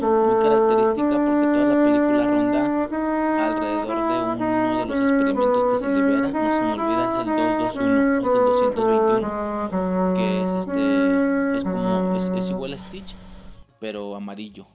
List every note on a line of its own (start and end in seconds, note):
0.00 0.95 A3
0.95 2.89 D4
2.89 3.86 D#4
3.88 4.36 E4
4.39 4.87 D#4
4.87 5.34 C#4
5.34 5.79 B3
5.79 6.28 C#4
6.33 6.77 D#4
6.77 7.25 E4
7.25 7.73 D#4
7.74 8.22 C#4
8.22 8.70 B3
8.75 9.20 A3
9.20 9.69 G#3
9.70 10.65 F#3
10.65 11.62 C#4
11.64 12.61 F#3